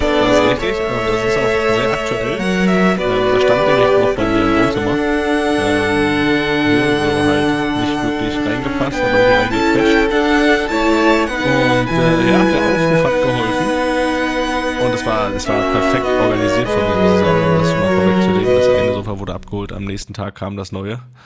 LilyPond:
<<
  \new Staff \with { instrumentName = "violin" } { \time 4/4 \tempo 4 = 101 d''4 e''2. | fis''8 e''8 d''2 e''4 | fis''1~ | fis''2. g''4 |
a''8 g''8 fis''4 a''4 fis''4 | gis''2 fis''2~ | fis''2 e''4 dis''8 cis''8 | dis''4 cis''2 dis''4 | }
  \new Staff \with { instrumentName = "violin" } { \time 4/4 a'8 gis'8 cis''2.~ | cis''4 b'2 a'4~ | a'1~ | a'2. b'4 |
a'2 cis''4 b'4~ | b'1~ | b'2 fis'2 | b'2 ais'4 b'4 | }
  \new Staff \with { instrumentName = "viola" } { \time 4/4 d'4 a'2. | ais'4 fis'4 g'4 e'4 | d'1~ | d'1 |
e'4 d'4 e'4 dis'4 | e'2 dis'2~ | dis'2 cis'4 dis'4 | gis'2 fis'2 | }
  \new Staff \with { instrumentName = "cello" } { \time 4/4 b4 a2. | fis4 b2 cis'4 | d'2 d2~ | d2 d'8 cis'8 b4 |
cis'4 d'4 a4 b4 | e8 fis8 gis8 e8 b2~ | b2 ais4 b8 ais8 | gis8 fis8 e4 fis4 b,4 | }
>>